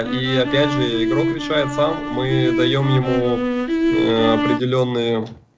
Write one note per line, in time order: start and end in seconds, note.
0.04 0.24 B3
0.24 0.44 C4
0.44 0.90 D4
0.91 1.37 E4
1.37 2.28 D4
2.28 2.75 E4
2.82 3.02 D4
3.02 3.22 C4
3.22 3.68 B3
3.68 4.14 E4
4.17 4.60 D4